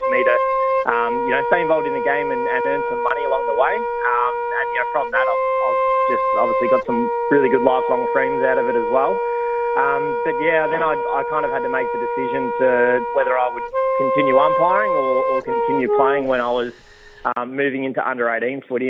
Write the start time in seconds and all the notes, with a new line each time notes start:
0.00 C5
0.86 A#4
5.12 C5
6.85 A#4
13.71 C5
15.44 A#4
15.82 G#4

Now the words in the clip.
for me to um, you know, stay involved in the game and, and earn some money along the way. Um, and, you know, from that, I've, I've just obviously got some really good lifelong friends out of it as well. Um, but yeah, then I, I kind of had to make the decision to whether I would continue umpiring or, or continue playing when I was um, moving into under 18 footy.